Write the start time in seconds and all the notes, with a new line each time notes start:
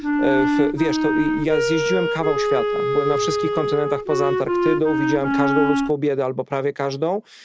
0.00 D4
0.73 D#4
1.46 A#4
2.20 G#4
4.05 F#4
4.44 F4
4.81 D#4
5.19 C#4